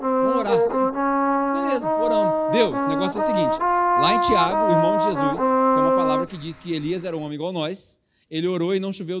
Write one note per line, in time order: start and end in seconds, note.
0.00 0.45 C4
0.47 0.70 A#3
0.71 0.92 C4
0.92 1.81 C#4
1.81 2.70 D#4
2.70 3.15 C#4
3.16 3.59 D#4
3.59 4.49 F4
4.50 5.13 D#4
5.13 5.35 C#4
5.37 6.27 C4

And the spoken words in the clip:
Vamos orar. Beleza, oramos. Deus, o negócio é o seguinte: lá em Tiago, o irmão de Jesus, tem uma palavra que diz que Elias era um homem igual nós, ele orou e não choveu